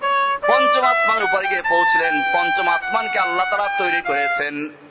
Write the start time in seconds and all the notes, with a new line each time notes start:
0.01 C#5
0.42 D5
0.81 E5
1.19 F#5
1.42 G5
1.63 A5
2.02 G5
2.81 F#5
3.62 G5
4.04 F5